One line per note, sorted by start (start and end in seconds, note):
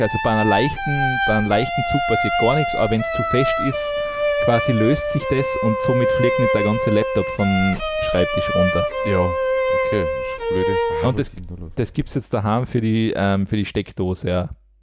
0.00 0.74 A5
0.76 1.49 G5
1.49 2.98 F5
2.98 3.72 E5
3.72 5.19 D5
5.19 7.38 C5
7.38 7.75 F5
7.78 8.15 D#5
8.15 8.89 D5
8.91 10.38 C5
10.38 11.12 A#4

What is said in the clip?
Also bei einer leichten, bei einem leichten Zug passiert gar nichts, aber wenn es zu fest ist, quasi löst sich das und somit fliegt nicht der ganze Laptop von Schreibtisch runter. Ja, okay, ist eine coole Idee. Ah, Und das- da? Das gibt es jetzt daheim für die, ähm, für die Steckdose, ja.